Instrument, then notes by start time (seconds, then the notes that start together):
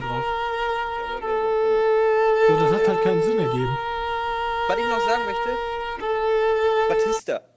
violin
0.00 A#4
1.20 A4
3.58 A#4
6.00 A4